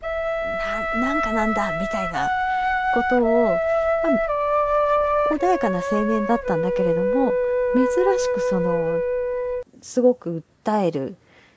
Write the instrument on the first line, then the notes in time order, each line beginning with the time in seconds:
flute
0.01 E5
2.13 F#5
3.21 E5
4.27 D5
5.37 C#5
6.43 B4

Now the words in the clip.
な、なんかなんだ、みたいなことを、まあ、穏やかな青年だったんだけれども、珍しくその、すごく訴える、